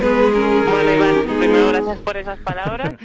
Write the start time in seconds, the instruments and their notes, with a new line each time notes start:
0.00 cello G#3, viola B3, violin G#4 B4
0.33 viola C#4, violin A#4
0.64 cello D#3, viola D#4
0.96 violin G4
1.13 viola C#4
1.23 cello G#3, viola B3, violin D#4 G#4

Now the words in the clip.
Bueno, Iván, primero gracias por esas palabras.